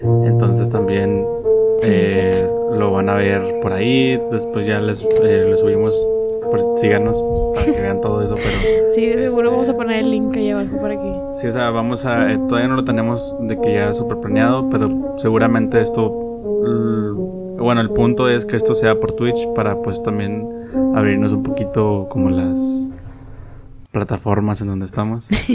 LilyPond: \new Staff \with { instrumentName = "tuba" } { \time 4/4 \tempo 4 = 84 ais,4 ais4 a4 ais4~ | ais2. a4~ | a4 ais2. | a4 ais4 c'4 cis'4~ |
cis'4 c'4 cis'4 ais4 | c'4 cis'8 c'8 ais4 gis4 | fis4 gis4 a4 ais4~ | ais4 c'4 cis'4 c'4 | }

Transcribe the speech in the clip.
Entonces también eh, lo van a ver por ahí. Después ya les, eh, subimos. Por, síganos para que vean todo eso, pero... Sí, de seguro vamos a este, poner el link ahí abajo para que... Sí, o sea, vamos a... Eh, todavía no lo tenemos de que ya es súper planeado, pero seguramente esto... Bueno, el punto es que esto sea por Twitch para pues también abrirnos un poquito como las plataformas en donde estamos.